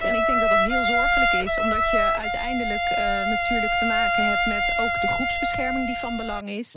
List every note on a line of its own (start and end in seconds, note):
0.00 0.69 E5
0.69 1.42 F5
1.46 2.19 E5
2.22 6.41 F5